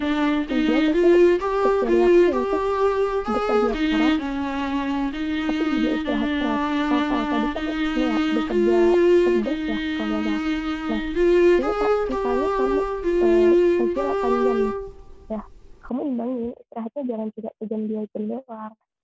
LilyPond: \new Staff \with { instrumentName = "viola" } { \time 4/4 \tempo 4 = 129 d'4 dis'4 f'4 g'4 | f'4 g'2 gis'4 | dis'4 cis'2 dis'4~ | dis'4 d'2.~ |
d'16 dis'2 f'4.~ f'16~ | f'16 dis'2.~ dis'8. | f'4 gis'4 g'2 | f'2 g'2 | }